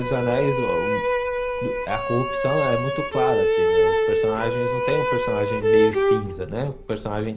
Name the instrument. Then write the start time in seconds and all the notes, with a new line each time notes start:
violin
0.00 B4
1.88 C#5
3.11 A4
4.39 B4
5.61 A4
5.93 G4